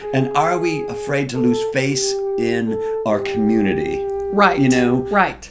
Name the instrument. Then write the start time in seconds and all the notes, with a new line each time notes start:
horn
0.00 G#4
1.33 A4
1.77 G4
2.64 A4
3.08 G4